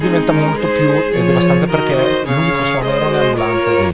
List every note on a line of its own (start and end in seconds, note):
0.00 1.11 G#3
0.00 0.28 C4
0.00 0.55 D#4
0.00 0.28 G#4
0.28 0.54 C#4
0.28 0.58 A#4
0.54 1.10 D#4
0.54 1.66 G#4
0.54 1.11 C5
1.11 1.68 F3
1.11 1.67 F4
1.11 1.68 C#5
1.66 2.23 D#3
1.66 2.25 F#4
1.66 1.94 A#4
1.66 2.25 D#5
1.97 2.25 C5
2.23 2.79 C#3
2.23 3.05 G#4
2.23 2.81 C#5
2.23 2.81 F5
2.81 3.37 G#3
2.81 3.35 C5
2.81 3.37 D#5
3.05 3.33 F#4
3.35 3.91 A#3
3.35 3.91 F4
3.35 3.91 A#4
3.35 3.91 C#5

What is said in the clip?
diventa molto più eh, devastante perché l'unico suono erano le ambulanze. Mm.